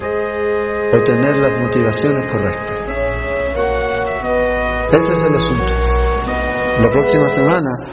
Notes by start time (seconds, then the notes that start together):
0.00 G#3 G#4 C5 D#5
2.86 C#4 C#5 E5
3.53 A#3 F#4 F#5
4.06 E5
4.21 B3 B4 D#5
4.87 E3 G#4 C#5
5.55 F#3 F#4 A#4
6.24 B3 B4 D#5
6.91 G#3 B3 E5